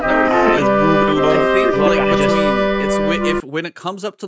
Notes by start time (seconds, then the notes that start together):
0.00 C4 D#4 G4 D#5
0.30 F4 A4
0.57 G3 G4 B4 D5
1.14 C4 C5 D#5
1.71 G3 B4 D5
3.17 F4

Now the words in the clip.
No, I- Let's move it along. I think Look, like I just- between it's wi- if when it comes up to